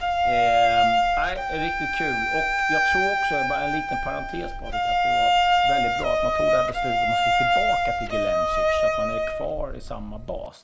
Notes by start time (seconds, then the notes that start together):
0.00 F5
1.36 G5
4.72 F5
6.03 D#5
6.73 F5
8.10 D#5